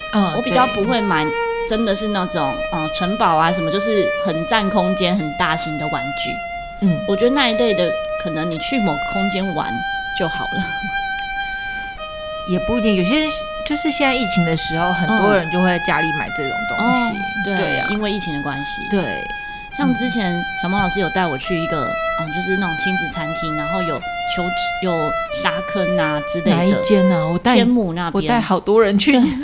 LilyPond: \new Staff \with { instrumentName = "violin" } { \time 4/4 \tempo 4 = 70 dis''4 ais'4 dis''2 | d''4 dis''4 f''2 | dis''2 f''4 g''4~ | g''2 dis''2 |
f''4 g''4 gis''4 f''4 | g''4 gis''2 g''4~ | g''4 e''4 g''4 e''4 | f''4 e''8 d''4. c''4 | }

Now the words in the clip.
嗯，我比较不会买，真的是那种嗯城堡啊什么，就是很占空间、很大型的玩具。嗯，我觉得那一类的，可能你去某个空间玩就好了。也不一定，有些就是现在疫情的时候，很多人就会在家里买这种东西。哦、对，对啊、因为疫情的关系。对，像之前小猫老师有带我去一个。嗯，就是那种亲子餐厅，然后有球有沙坑啊之类的。哪一间啊？我带天母那边，我带好多人去